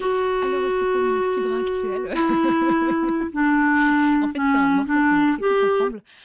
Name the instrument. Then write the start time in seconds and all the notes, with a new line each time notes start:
clarinet
0.00 F#4
2.12 E4
3.32 D4
4.33 C#4
4.85 D4
5.39 G4